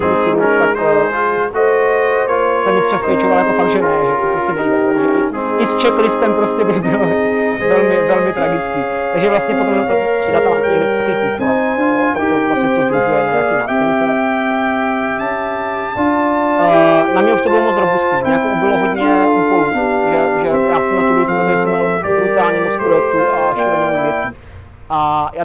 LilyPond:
<<
  \new Staff \with { instrumentName = "trumpet" } { \time 4/4 \tempo 4 = 79 gis'8 ais'8 c''4 dis''4 cis''4 | c''4 ais'2 gis'4~ | gis'4 dis''2 f''4~ | f''2 g''4 gis''4 |
g''4 f''4 g''2 | a''2 g''4 a''4 | g''4 f''2 e''4 | f''8 e''8 d''4 c''4 g''4 | }
  \new Staff \with { instrumentName = "horn" } { \time 4/4 dis'4 gis'4 c''4. ais'8~ | ais'8 gis'4 g'16 f'16 g'4 dis'4~ | dis'4 gis'4 c''4 cis''4~ | cis''2. c''4 |
ais'8 c''4 d''8 e''2~ | e''4 d''4. c''4.~ | c''8 ais'8 a'4 g'2 | a'4 ais'4 c''4 d''4 | }
  \new Staff \with { instrumentName = "trombone" } { \time 4/4 c'8 cis'8 dis'8 f'8 fis'4 f'4 | dis'4 f'4 dis'8 cis'8 c'4~ | c'4 dis'4 gis'2~ | gis'4 ais'2 dis'8 f'8 |
g'4 gis'4 g'2~ | g'4 f'4 g'4 f'4 | e'4 f'4 d'4 c'4~ | c'4 g'4. f'4 e'8 | }
  \new Staff \with { instrumentName = "tuba" } { \time 4/4 gis2 a4 ais4 | c'4 cis'4 dis'4 gis4~ | gis4 c'4 gis4 cis'4~ | cis'8 c'8 ais8 gis8 g4 c'8 d'8 |
dis'8 c'8 gis8 ais8 c'2 | cis'4 d'4 e'4 f'4 | c'4 d'4 b4 c'4 | f4 g4 a4 ais4 | }
>>